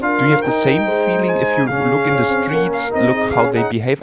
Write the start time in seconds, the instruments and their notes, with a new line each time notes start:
0.00 tuba D4, trombone F4, horn A#4, trumpet F5
0.42 tuba D#4, trombone D#4, trumpet G5
0.84 tuba G#3, horn C5
1.26 trumpet G#5
1.66 tuba C#3, trombone C#4, horn G#4, trumpet F5
2.11 tuba C#4
2.27 tuba C4
2.48 tuba A#3, horn A#4, trumpet F#5
2.72 trumpet F5
2.90 tuba C4, trombone D#4, trumpet D#5
3.11 horn G#4
3.30 tuba C#4, trombone C#4, trumpet F5
3.54 trombone D#4, trumpet F#5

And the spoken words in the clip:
Do you have the same feeling if you look in the streets, look how they behave?